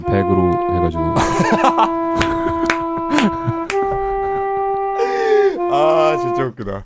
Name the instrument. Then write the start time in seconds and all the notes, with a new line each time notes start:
saxophone
0.00 F4
0.90 E4
3.68 G4
5.52 F4